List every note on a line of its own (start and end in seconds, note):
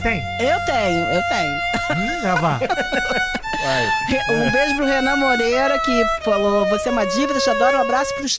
0.00 2.70 F5
2.70 3.39 F#5
3.43 4.10 A5
4.10 4.79 G#5
4.82 5.50 F#5
5.51 6.20 E5
6.20 6.86 D#5
6.86 8.24 C#5